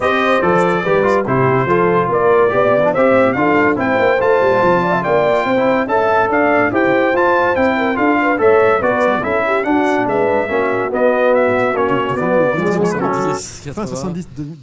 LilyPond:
<<
  \new Staff \with { instrumentName = "trumpet" } { \time 4/4 \tempo 4 = 143 dis''4 d''2 c''4~ | c''4 d''2 e''4 | f''4 g''4 a''2 | g''2 a''4 f''4 |
g''4 a''4 g''4 f''4 | e''4 d''4 e''4 fis''4 | e''2 dis''4 e''4 | cis''4 d''4. cis''16 b'16 a'4 | }
  \new Staff \with { instrumentName = "horn" } { \time 4/4 c''2 b'4 g'4 | a'4 ais'4 d''4 c''4 | a'4 c''2~ c''8 d''16 e''16 | d''4 c''4 e''4 d''4 |
c''2~ c''8 ais'8 a'8 b'8 | cis''4 b'4 a'8 g'8 fis'4 | b'4 fis'2.~ | fis'2 gis'4 fis'4 | }
  \new Staff \with { instrumentName = "trombone" } { \time 4/4 g'4 a'4 g'8 f'8 e'4 | f'2 g'8. d'16 g'4 | f'4 e'4 f'2~ | f'4~ f'16 e'8. a'2 |
g'4 f'4 e'4 f'4 | a'4 fis'4 e'4 d'4~ | d'4 cis'4 b2 | cis'4 b4 gis4 cis'4 | }
  \new Staff \with { instrumentName = "tuba" } { \time 4/4 c'4 f4 g4 c4 | f4 ais4 b4 c'4 | d'4 c'8 ais8 a8 g8 f4 | ais4 c'4 cis'4 d'4 |
e'4 f'4 c'4 d'4 | a4 b4 cis'4 d'4 | gis4 ais4 b2 | ais4 b4 f4 fis4 | }
>>